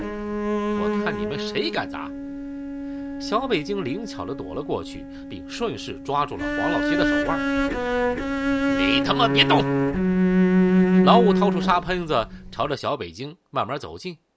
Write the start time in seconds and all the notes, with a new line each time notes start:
0.00 G#3
1.76 C#4
6.39 D4
7.26 C#4
7.73 B3
8.18 C#4
9.05 C#3
9.94 F#3